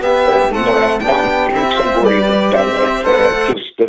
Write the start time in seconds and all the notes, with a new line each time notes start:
0.00 B3 G4 E5
0.49 A3 C4 A4 F#5
0.99 B3 D4 G4 G5
1.51 C4 E4 E5
1.74 F4 C5
2.00 G3 G4 B4 D5
2.53 C4 C5 E5
3.03 B3 A4 F#5
3.31 A3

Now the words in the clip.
eh, några lantbruk som går ihop eller ett eh, kluster